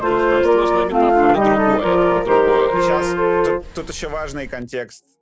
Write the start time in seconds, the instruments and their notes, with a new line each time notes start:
0.00 bassoon A3, clarinet F4, flute C5
0.41 bassoon A#3, flute A#4 D5
0.89 bassoon A3, clarinet C4, flute F4 F5
1.14 clarinet D4
1.34 bassoon G3, clarinet D#4, flute G4 D#5
1.57 flute A4
1.79 bassoon F3, clarinet F4, flute A#4 D5
2.26 bassoon D#3, clarinet G4, flute C5
2.72 bassoon F3, clarinet F4
3.16 flute A4